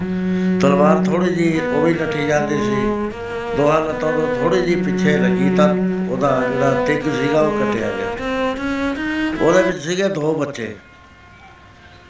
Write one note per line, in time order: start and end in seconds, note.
0.00 1.53 F#3
1.54 1.93 B3
1.96 2.35 A#3
2.37 3.11 G#3
3.11 3.89 A#3
3.89 4.67 B3
4.67 6.23 F#3
6.23 7.01 B3
7.01 7.38 A#3
7.38 7.77 G#3
7.79 8.17 A#3
8.18 8.57 C4
8.57 8.96 C#4
8.96 9.35 D#4
9.35 9.72 E4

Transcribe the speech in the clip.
ਤਲਵਾਰ ਥੋੜੀ ਜੀ ਉਹ ਵੀ ਨੱਠੀ ਜਾਂਦੀ ਸੀ। ਦੋਹਾਂ ਲੱਤਾਂ ਤੋਂ ਥੋੜੀ ਜੀ ਪਿੱਛੇ ਲੱਗੀ ਤਾਂ ਉਹਦਾ ਜਿਹੜਾ ਤਿੱਗ ਸੀਗਾ ਉਹ ਕੱਟਿਆ ਗਿਆ। ਉਹਦੇ ਵਿੱਚ ਸੀਗੇ ਦੋ ਬੱਚੇ।